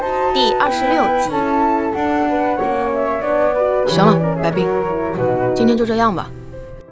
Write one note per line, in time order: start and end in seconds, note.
0.00 0.65 D#4
0.00 0.65 F#4
0.00 0.32 C5
0.00 0.64 A5
0.36 1.31 B4
0.64 1.30 B3
0.64 1.28 E4
0.64 1.28 G5
1.28 1.93 C#4
1.28 1.95 E4
1.28 2.28 A4
1.28 1.93 A5
1.93 2.59 D4
1.93 2.90 F#5
2.28 2.56 B4
2.56 3.21 A#3
2.56 3.21 C#4
2.56 3.53 C#5
2.93 3.21 E5
3.21 3.86 B3
3.21 3.53 D4
3.21 3.85 D5
3.53 3.88 F#4
3.53 4.18 B4
3.87 4.54 E3
3.87 4.19 G4
3.87 4.18 C#5
4.18 4.52 C#4
4.18 4.35 A#4
4.18 4.35 D5
4.35 4.51 G#4
4.35 4.51 E5
4.51 5.16 F#3
4.51 4.87 F#4
4.51 5.15 A#4
4.51 5.16 C#5
4.88 5.16 E4
5.15 5.81 B2
5.15 5.81 D#4
5.15 5.80 F#4
5.15 5.81 B4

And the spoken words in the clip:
第二十六集。行了，白冰，今天就这样吧。